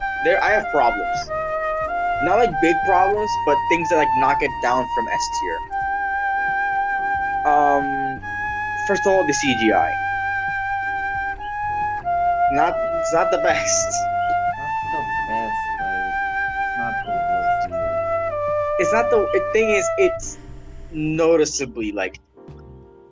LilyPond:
\new Staff \with { instrumentName = "flute" } { \time 4/4 \tempo 4 = 95 g''4 f''4 dis''4 f''4 | g''4 ais''4 a''4 ais''4~ | ais''4 g''2.~ | g''4 gis''2 g''4~ |
g''2 gis''4 f''4 | e''2 f''4 a''4~ | a''4 g''2 f''4 | e''4 d''2 e''4 | }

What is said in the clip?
There, I have problems. Not like big problems, but things that like knock it down from S tier. Um, first of all, the CGI. Not, it's not the best. Not the best, but it's not the worst either. It's not the the thing is it's noticeably like